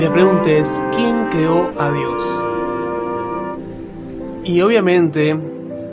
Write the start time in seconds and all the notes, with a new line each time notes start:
0.00 G3 D4 B4 D5
0.18 D#4
0.36 F4
0.47 C3 D#4 G4 C5
1.12 C4
1.42 A4
1.72 A#3 F4 A#4 D5